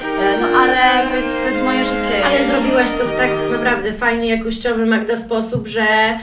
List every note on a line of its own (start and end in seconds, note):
0.00 0.38 D#4
0.00 0.37 G4
0.00 0.75 A#4
0.00 1.50 G5
0.37 0.77 D4
0.37 0.75 F4
0.75 1.14 C4
0.75 2.26 D#4
0.75 2.25 C5
1.14 1.50 A#3
1.50 2.25 G#3
1.50 2.65 F5
2.26 3.02 A#3
2.26 3.01 D4
2.26 3.78 A#4
2.65 3.77 D#5
3.03 3.79 D#3
3.03 3.78 G4